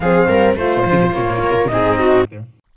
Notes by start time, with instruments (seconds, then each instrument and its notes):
0.00 cello F3, horn C4, viola G#4, flute F5
0.28 cello G3, viola A#4
0.55 cello A3, horn F4, viola C5, flute C5
0.85 cello F3
1.11 cello A#3, flute C#5
1.42 viola A#4
1.67 cello C4, horn D#4, viola G#4, flute D#5
1.98 viola F#4